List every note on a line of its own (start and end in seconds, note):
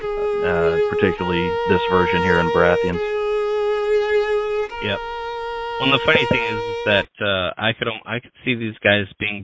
0.00 1.17 G#4
1.17 2.93 A#4
2.93 4.69 G#4
4.69 7.04 A#4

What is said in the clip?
uh, particularly this version here in Baratheons. Yep. Well, the funny thing is that uh, I could I could see these guys being